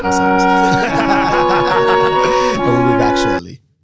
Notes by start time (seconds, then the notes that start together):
0.00 F#3 C#4 A#4 F#5
0.85 C#4 E4 C#5 G#5
1.27 B3 F4
1.68 A#3 F#4 A#5
2.12 B3
2.55 C#4 F4 G#5
2.99 B4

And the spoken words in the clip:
ourselves. and we'll be back shortly.